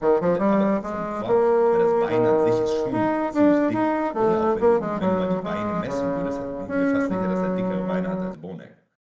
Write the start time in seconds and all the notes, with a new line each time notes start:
0.01 D#3
0.20 F3
0.38 G3
0.82 G#3
1.27 A#3
2.08 D#3
2.91 D#4
3.33 D4
3.73 D#4
4.13 A3
4.60 A#3
4.80 G#3
5.00 F#3
5.43 G#3
5.85 C#3
6.67 C#4
7.09 F#3